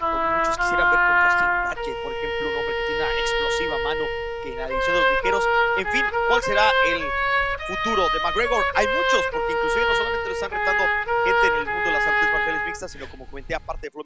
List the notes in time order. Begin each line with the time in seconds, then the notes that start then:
0.00 E4
0.57 F4
1.76 A#4
4.69 C5
5.22 A#4
5.84 G#4
6.12 A#4
6.42 C5
6.99 C#5
7.59 D#5
8.43 C#5
8.73 C5
9.32 A#4
10.51 G#4
11.06 A#4
11.65 G#4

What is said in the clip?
Muchos quisieran ver con Justin Gache, por ejemplo, un hombre que tiene una explosiva mano que en la división de los ligeros. En fin, ¿cuál será el futuro de McGregor. Hay muchos, porque inclusive no solamente lo están retando gente en el mundo de las artes marciales mixtas, sino como comenté, aparte de Floyd